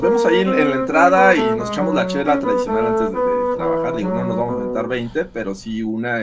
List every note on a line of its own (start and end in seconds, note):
0.00 0.44 A#3
0.44 0.88 C4
0.90 1.13 C#4
1.14 1.34 B3
1.34 1.57 A3
1.57 1.78 G#3
1.78 2.22 F#3
2.22 2.42 C#4
2.42 2.64 B3
2.66 3.10 A3
3.13 3.57 B3
3.57 4.00 E3
4.00 4.44 F#3
4.44 4.88 B2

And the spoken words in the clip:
vemos ahí en, en la entrada y nos echamos la chela tradicional antes de, de trabajar. Digo, no nos vamos a aventar 20, pero sí una